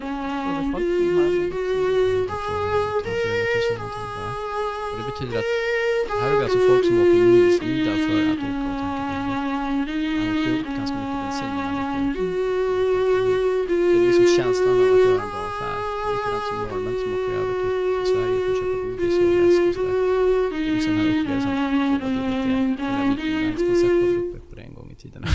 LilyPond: \new Staff \with { instrumentName = "viola" } { \time 4/4 \tempo 4 = 79 cis'4 f'4 fis'4 gis'4 | ais'4 gis'2 ais'4 | gis'8 fis'8 f'4 dis'4 cis'4~ | cis'4 dis'4 cis'2 |
fis'2 f'4 fis'4 | gis'2 fis'2~ | fis'4 f'4 fis'4 dis'4 | cis'4 c'4 cis'8 dis'8 f'4 | }